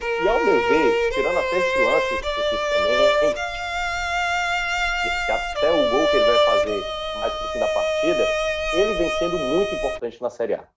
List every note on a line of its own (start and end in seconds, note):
0.01 1.11 A#4
1.11 2.22 C5
2.22 3.33 D5
3.36 5.55 F5
5.55 6.66 D5
6.66 9.99 D#5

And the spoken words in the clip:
E ao meu ver, tirando até esse lance especificamente, e até o gol que ele vai fazer mais para o fim da partida, ele vem sendo muito importante na Série A.